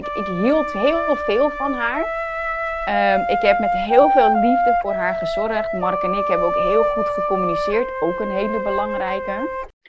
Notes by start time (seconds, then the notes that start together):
0.02 D5
1.93 E5
2.90 F5
3.88 G5
4.34 F5
4.84 E5
5.80 D5
7.72 C5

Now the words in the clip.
Ik, ik hield heel veel van haar. Ehm, ik heb met heel veel liefde voor haar gezorgd. Mark en ik hebben ook heel goed gecommuniceerd. Ook een hele belangrijke.